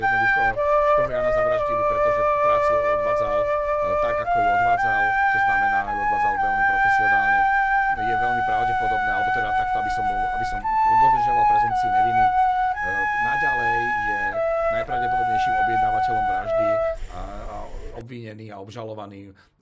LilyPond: \new Staff \with { instrumentName = "flute" } { \time 4/4 \tempo 4 = 113 g''4 d''4 dis''4 d''4~ | d''1 | f''4 g''2 gis''4 | g''2. fis''4~ |
fis''1 | a''4 gis''4 fis''2 | gis''2. e''4 | fis''2. e''4 | }